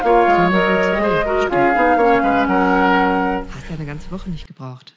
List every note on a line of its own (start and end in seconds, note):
0.00 0.26 A#3
0.00 0.51 F4
0.00 1.02 C#5
0.00 0.49 F5
0.26 0.51 G#3
0.51 0.98 F#3
0.51 0.98 A#4
0.51 1.48 D#5
0.98 1.47 G#3
0.98 1.22 G#4
0.98 1.25 C5
1.25 1.48 F#4
1.25 1.49 A#4
1.48 1.75 C#4
1.48 1.72 F4
1.48 1.97 G#4
1.48 2.45 F5
1.74 1.96 B3
1.74 1.98 D#4
1.96 2.20 A#3
1.96 3.45 C#4
1.96 2.22 C#5
2.22 2.47 G#3
2.22 2.47 B4
2.45 3.44 F#3
2.45 3.46 A#4
2.45 3.43 F#5